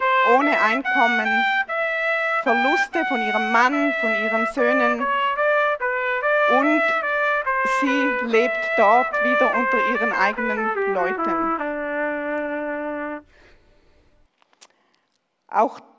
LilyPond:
\new Staff \with { instrumentName = "trumpet" } { \time 4/4 \tempo 4 = 145 c''4 e''4 fis''4 g''4 | e''2 g''4 fis''4~ | fis''4 e''2 d''4 | cis''4 d''4 b'4 d''4 |
e''4 d''4 c''4 b'4 | e''2 d''4 c''4 | d''8 c''8 b'8 a'8 g'8 fis'8 e'4 | d'1 | }